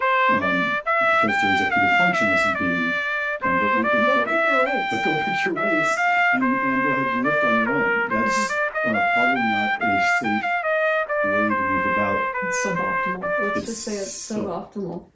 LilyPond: \new Staff \with { instrumentName = "trumpet" } { \time 4/4 \tempo 4 = 141 c''4 d''4 e''4 g''4 | f''4 e''4 d''2 | c''4 d''4 e''4 g''4~ | g''4 e''4 f''4 c''4~ |
c''4 d''4 ais'4 c''4 | d''8 dis''8 f''4 g''4 f''4 | g''8 f''8 dis''4 d''4 c''4~ | c''4 b'4 c''4 d''4 | }